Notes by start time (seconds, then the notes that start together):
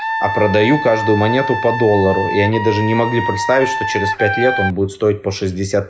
0.00 A5
2.52 A#5
3.60 A5
4.18 G5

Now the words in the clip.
а продаю каждую монету по доллару. И они даже не могли представить, что через 5 лет он будет стоить по 60